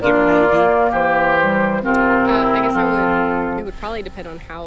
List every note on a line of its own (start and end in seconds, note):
0.00 0.91 A#3
0.00 0.47 D4
0.00 0.90 F4
0.00 0.91 D5
0.48 1.39 A#3
0.90 1.83 E3
0.90 1.81 G4
0.90 1.84 C5
1.40 1.82 G3
1.82 2.73 C3
1.82 3.64 C4
1.82 2.28 F4
1.82 2.74 A#4
2.28 2.72 E4
2.72 3.64 F3
2.72 3.63 F4
2.72 3.65 A4